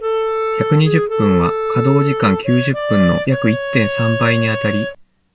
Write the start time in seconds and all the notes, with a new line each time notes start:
0.00 A4
0.83 G#4
1.08 A4
2.44 C#5
2.72 D5
3.29 C#5